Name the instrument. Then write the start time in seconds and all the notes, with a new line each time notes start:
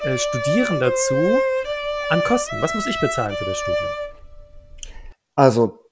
violin
0.00 D5
0.82 C5
1.64 D5
2.46 E5
3.29 D5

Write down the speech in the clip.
äh, Studierender zu an Kosten? Was muss ich bezahlen für das Studium? Also,